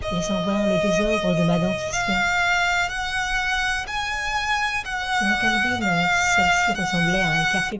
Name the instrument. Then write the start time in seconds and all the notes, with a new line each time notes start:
violin
0.02 D#5
1.92 F5
2.89 F#5
3.87 G#5
4.84 F#5
5.80 F5
6.74 F#5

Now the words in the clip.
laissant voir le désordre de ma dentition. Selon Calvin, celle-ci ressemblait à un café